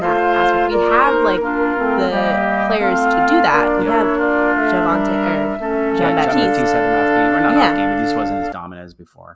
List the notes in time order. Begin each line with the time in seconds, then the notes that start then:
0.00 A3 F4 C5 F5
0.69 A#3 A#4 D5
1.04 D#4 C5
1.35 A#4
1.41 D4 F4
1.76 A3 C4
2.10 G3 A#3 G4 D#5
2.78 A3 C4 F4 F5
3.47 A#3 D4 D5
3.84 E4 C#5
4.17 F4 D5
4.55 A3 E5
4.87 G3 A#4
5.59 A3 C#4 A4
5.93 F5
6.29 D3 D4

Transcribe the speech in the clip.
that Yeah. aspect. We have like the players to do that. We Yeah. have Javontae or yeah, Jean John Baptiste. Baptiste had an off game, or not Yeah. off game, but he just wasn't as dominant as before.